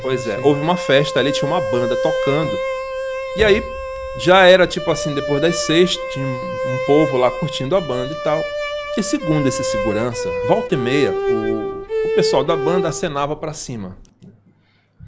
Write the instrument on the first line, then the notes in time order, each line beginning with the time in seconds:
violin
0.00 C5
4.76 D5
5.93 C5
7.76 D5
9.18 C5
10.11 B4
10.69 G4
11.88 A4
12.46 G4